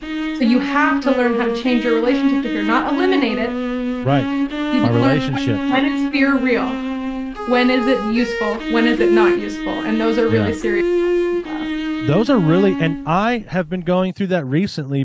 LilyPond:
\new Staff \with { instrumentName = "viola" } { \time 4/4 \tempo 4 = 147 dis'4 cis'4. b8 ais4 | dis'4 cis'4 dis'4 cis'4 | b2 cis'4 d'4 | cis'8 c'8 cis'2 c'4~ |
c'2 gis'2 | ais'4 dis'4 f'4 dis'4~ | dis'2 f'2 | dis'2 cis'2 | }